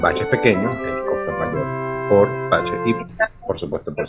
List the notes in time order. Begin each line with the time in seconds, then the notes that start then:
0.00 A3 C4 A4 F#5
0.27 B3 D4
0.52 C4 E4 G4 E5
0.63 F4
0.76 G4 C5
1.01 G3 D5
1.29 F4 B4
1.52 C3 E4 G4 C5
2.56 F3 F4 A4